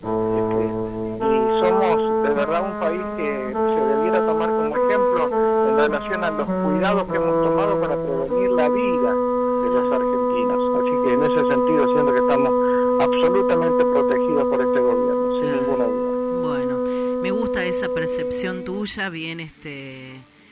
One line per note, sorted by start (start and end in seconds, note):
0.02 1.19 A2
1.19 2.35 A3
2.35 3.52 G#3
3.52 4.70 A3
4.72 5.29 B3
5.29 5.87 A3
5.87 6.46 G#3
6.46 7.05 F#3
7.07 8.25 E3
8.27 18.82 B3